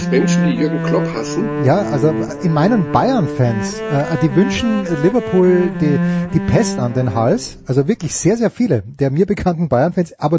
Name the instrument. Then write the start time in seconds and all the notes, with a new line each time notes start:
cello
0.00 F3
0.55 E3
1.14 D3
1.73 A2
2.27 D3
3.45 G3
3.71 A3
4.00 B3
4.29 G3
4.57 C4
4.87 B3
5.15 A3
5.44 G3
5.72 F3
6.28 G3
6.86 C3